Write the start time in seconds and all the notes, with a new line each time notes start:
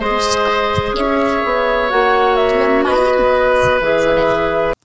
0.00 G#3 G#4 C5 D#5
0.93 C#4 C#5 E5
1.44 B3
1.89 A#3 F#4 F#5
2.36 E5
2.85 B3 B4 D#5
3.80 E3 G#4 E5